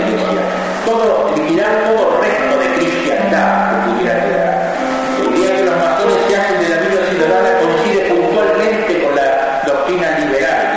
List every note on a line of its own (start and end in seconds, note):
0.00 0.79 F#3
0.79 1.59 G#3
1.61 1.96 A3
1.96 2.36 B3
2.36 3.16 C4
3.17 3.97 G3
4.00 4.76 F3
4.76 5.96 C4
6.01 6.35 A#3
6.35 7.15 G#3
7.16 7.96 A#3
7.96 9.56 D#3